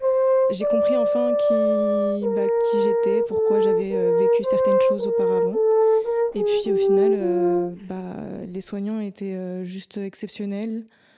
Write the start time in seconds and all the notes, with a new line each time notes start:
0.00 C5
0.60 D5
2.22 A#4
3.30 A4
3.90 A#4
4.43 C5
4.98 A#4
5.52 A4
6.04 A#4
6.36 G#4
6.64 G4
7.19 F4